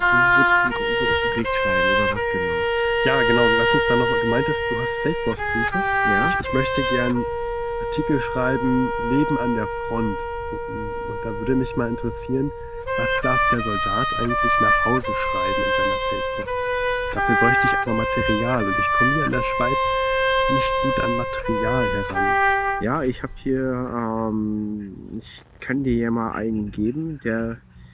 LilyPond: \new Staff \with { instrumentName = "oboe" } { \time 4/4 \tempo 4 = 84 f'4 ais'4 c''4 ais'4~ | ais'2.~ ais'8 gis'8 | g'4 c''4 ais'2~ | ais'1~ |
ais'2 c''8 d''8 dis''4 | d''4 c''2 b'4 | g'4 c''4 d''4 c''4~ | c''2 b'4 g'4 | }